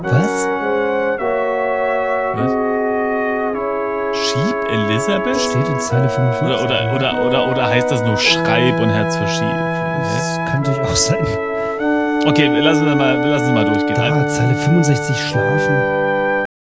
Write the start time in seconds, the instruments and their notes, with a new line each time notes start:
0.00 tuba F#3, trombone C#4, horn A#4, trumpet F#5
0.59 tuba G#3, horn C5
1.18 tuba A#3, trombone F#4, horn C#5, trumpet E5
2.34 tuba C4, horn G#4, trumpet D#5
3.53 tuba C#4, trombone E4, trumpet C#5
5.32 tuba B3
5.87 tuba A#3, horn C#5, trumpet F#5
7.07 tuba B3, trombone D#4, horn B4
8.24 tuba E3, trombone E4, trumpet G#5
10.59 tuba C#4, horn A4, trumpet E5
11.77 trombone D4, tuba D4, trumpet F#5
14.10 tuba D3
15.30 tuba G3, horn B4, trumpet G5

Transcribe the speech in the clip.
was? Was? Schieb Elisabeth? Steht in Zeile 55. Oder, oder, oder, oder, oder heißt das nur Schreib und Herz für? Hä? Das kann natürlich auch sein. Okay, wir lassen das mal, wir lassen es mal durchgehen. Da, Zeile 65 schlafen.